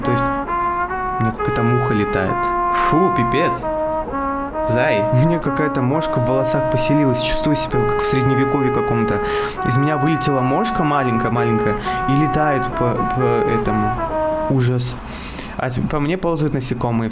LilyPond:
\new Staff \with { instrumentName = "trombone" } { \time 4/4 \tempo 4 = 132 cis'4 f'4 fis'4 gis'4~ | gis'4 f'2. | dis'4 cis'4 dis'2 | cis'4 dis'2.~ |
dis'4 gis'2.~ | gis'4 fis'2.~ | fis'4 gis'4 fis'2 | e'8 fis'8 gis'4 fis'8. e'16 dis'4 | }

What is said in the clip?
То есть мне какая-то муха летает. Фу, пипец. Зай, у меня какая-то мошка в волосах поселилась, чувствую себя как в средневековье каком-то. Из меня вылетела мошка маленькая-маленькая и летает по, по этому. Ужас. А по мне ползают насекомые.